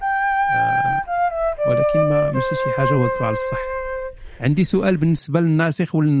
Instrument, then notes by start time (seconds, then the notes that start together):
flute
0.00 G5
1.06 F5
1.29 E5
1.57 D5
2.33 C5